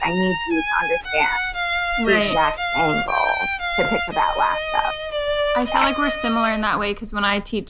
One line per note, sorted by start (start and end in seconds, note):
0.00 0.50 A#5
0.50 1.02 G#5
1.04 1.53 F#5
1.53 2.05 F5
2.05 2.56 D#5
2.57 3.07 F5
3.07 3.59 G5
3.59 4.10 F5
4.11 5.11 D#5
5.11 5.62 D5
5.65 6.68 D#5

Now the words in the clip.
I need you to understand right. the exact angle to pick that lash up. I feel like we're similar in that way because when I teach